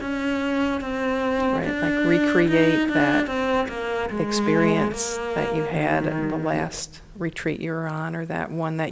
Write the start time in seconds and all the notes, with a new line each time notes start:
0.00 C#4
0.80 C4
1.64 D4
2.47 D#4
2.88 D4
3.26 C4
3.68 A#3
4.09 G#3
4.91 A#3
5.74 D#3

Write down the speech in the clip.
Right? Like recreate that experience that you had at the last retreat you were on, or that one that